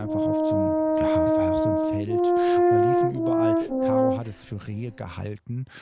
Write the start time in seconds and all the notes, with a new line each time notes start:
0.00 D#4
2.07 F4
3.14 E4
3.68 C4